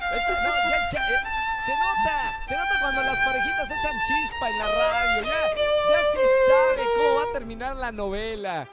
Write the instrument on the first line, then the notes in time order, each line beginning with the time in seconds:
violin
0.00 F5
0.95 G5
1.24 A5
2.47 G5
3.69 A5
4.31 A#5
4.62 D#5
4.91 F5
5.24 D#5
5.56 D5
6.16 C5
6.76 A#4